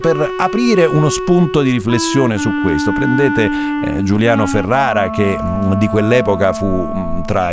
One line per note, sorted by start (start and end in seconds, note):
0.00 1.85 F#4
1.85 2.32 E4
2.32 4.20 D4
4.21 4.67 C#4
4.68 7.49 A3